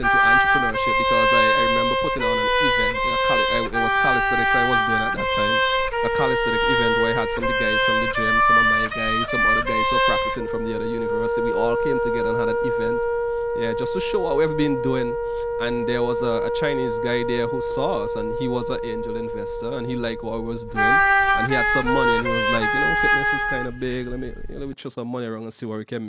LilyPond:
\new Staff \with { instrumentName = "oboe" } { \time 4/4 \tempo 4 = 81 g'4 c''2 b'4 | c''4 g'2 c''4 | ais'2 c''4 d''4 | dis''8 d''8 c''4 ais'2~ |
ais'1~ | ais'1~ | ais'1 | g'4 gis'8 ais'8 c''8 gis'4. | }